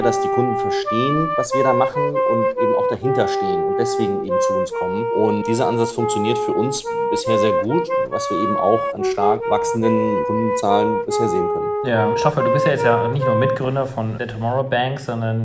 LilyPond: \new Staff \with { instrumentName = "saxophone" } { \time 4/4 \tempo 4 = 141 g'2 d''4. c''8~ | c''8 b'8 c''4 b'4 g'4~ | g'2 c''4 ais'4~ | ais'2 gis'2 |
ais'4 c''4 ais'8 c''8 cis''4~ | cis''4 fis'8 gis'8 ais'4 b'4~ | b'4 ais'4 gis'2 | ais'4 c''4 ais'4 c''4 | }